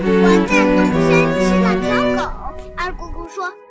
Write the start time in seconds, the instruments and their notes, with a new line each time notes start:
0.00 cello F#3, viola C#4, violin F#4 A4
0.27 violin E4
0.46 cello G3, viola B3, violin D4 B4
0.69 cello F#3
0.92 cello E3, violin G4 C#5
1.35 cello F#3, violin F#4
1.59 viola A#3
1.79 cello B2, viola B3, violin D5